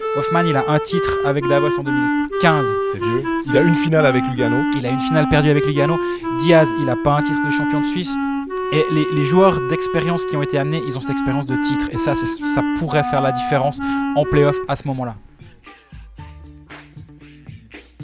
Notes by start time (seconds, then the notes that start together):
0.00 A4
0.89 G4
1.39 F4
1.82 D4
2.29 G4
2.98 F4
3.21 E4
3.44 D4
3.94 C4
4.35 D4
4.83 C4
5.51 G4
5.73 F4
6.19 E4
7.11 D4
8.01 C#4
8.46 F#4
10.99 C#4
11.45 D4
11.90 E4
12.37 D4
12.84 B3
13.74 C#4
14.20 F#4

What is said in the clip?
Hoffman, il a un titre avec Davos en 2015. C'est vieux. Il a une finale avec Lugano. Il a une finale perdue avec Lugano. Diaz, il n'a pas un titre de champion de Suisse. Et les, joueurs d'expérience qui ont été amenés, ils ont cette expérience de titre. Et ça, ça pourrait faire la différence en playoff à ce moment-là.